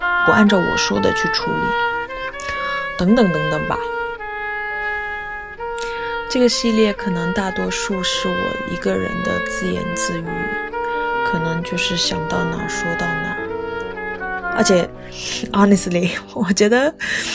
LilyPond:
\new Staff \with { instrumentName = "oboe" } { \time 4/4 \tempo 4 = 129 f'4 ais'4 a'4 ais'4~ | ais'8 c''8 cis''4. c''4. | ais'4 gis'2. | ais'2 c''4 ais'4 |
gis'8 ais'8 c''2 cis''4~ | cis''4 c''4 gis'4 ais'4~ | ais'4 b'4 ais'4 gis'4~ | gis'4 ais'4 gis'8 fis'8 f'4 | }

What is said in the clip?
不按照我说的去处理，等等等等吧。这个系列可能大多数是我一个人的自言自语，可能就是想到哪说到哪。而且，honestly， 我觉得